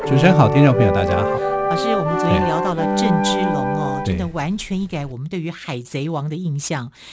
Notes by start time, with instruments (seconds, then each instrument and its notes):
0.00 double bass D3, saxophone F#4, flute A4 D5
0.69 double bass G3, saxophone G4, flute B4
1.05 double bass A3, flute C5
1.34 double bass B3, flute D5 G5
1.70 double bass C4
2.04 double bass D4, saxophone F#4, flute A5
2.40 flute C5
2.73 double bass G3, saxophone D4, flute B4 G5